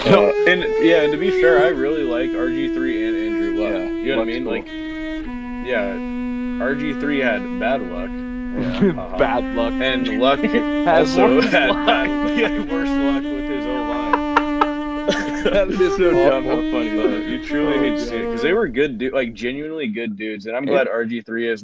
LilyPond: \new Staff \with { instrumentName = "viola" } { \time 4/4 \tempo 4 = 103 gis'4 a'4 fis'4 e'4~ | e'1 | dis'4 b2.~ | b2.~ b8. c'16~ |
c'4.~ c'16 d'4 c'4 d'16~ | d'4.~ d'16 cis'4 d'4~ d'16~ | d'2. g'8 f'8 | dis'2 d'4 ais4 | }